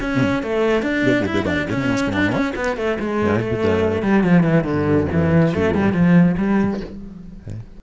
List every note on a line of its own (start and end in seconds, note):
0.00 0.43 C#4
0.43 0.82 A3
0.82 1.25 D4
1.25 1.45 E4
1.45 1.67 D4
1.70 2.12 C#4
2.12 2.32 D4
2.32 2.53 C#4
2.55 2.76 B3
2.76 2.98 A3
2.99 3.39 G#3
3.39 4.02 A3
4.02 4.23 G3
4.23 4.43 F3
4.43 4.64 E3
4.64 5.06 D3
5.12 5.54 E3
5.54 5.74 A3
5.74 5.92 G3
5.92 6.35 F3
6.37 6.80 G3